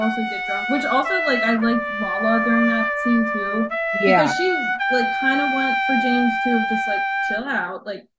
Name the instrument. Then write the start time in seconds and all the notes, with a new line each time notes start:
trumpet
0.00 F#5
1.05 E5
1.61 D5
3.70 E5
4.27 F#5
4.78 G5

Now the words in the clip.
also get drunk, which also like I liked Lala during that scene too Yeah, because she like kind of went for James to just like chill out, like